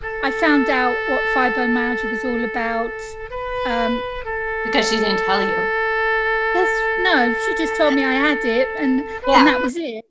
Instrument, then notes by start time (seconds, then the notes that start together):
oboe
0.02 A4
3.30 B4
4.24 A4
9.22 B4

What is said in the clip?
I found out what fibromyalgia was all about. Um, because she didn't tell you. Yes, no, she just told me I had it, and yeah. and that was it.